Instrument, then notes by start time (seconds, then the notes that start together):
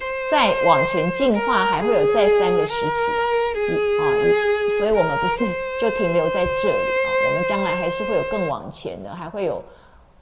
violin
0.00 C5
1.34 A#4
1.80 G#4
2.69 A#4
3.54 G#4
4.93 A#4
5.37 C5